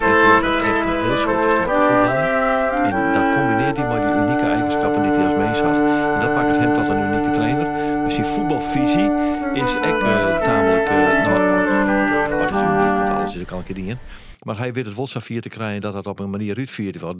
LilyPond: <<
  \new Staff \with { instrumentName = "flute" } { \time 4/4 \tempo 4 = 144 c''4 e''4. d''8 c''4 | d''4 e''4. f''8 g''4~ | g''4 fis''2.~ | fis''1~ |
fis''1~ | fis''1 | e''2 fis''8 e''8 d''4 | c''8 b'8 a'8 b'8 g'2 | }
  \new Staff \with { instrumentName = "oboe" } { \time 4/4 a'4 b'8 a'8 b'4 a'4 | g'2. a'4~ | a'1~ | a'1~ |
a'1~ | a'2. b'4~ | b'4 a'2.~ | a'8 g'4 fis'8 d'2 | }
  \new Staff \with { instrumentName = "clarinet" } { \time 4/4 e'1 | d'4 c'4. d'8 e'4~ | e'4 d'2.~ | d'1~ |
d'1~ | d'1~ | d'4 cis'4 d'8 cis'8 d'4~ | d'2 ais2 | }
  \new Staff \with { instrumentName = "bassoon" } { \time 4/4 a4 gis2 a4 | b4 c'2 cis'4~ | cis'4 d'2 d4~ | d1~ |
d1~ | d4 d'4. cis'8 b8 a8 | g8 e8 a4 d4 fis4 | g4 d4 g2 | }
>>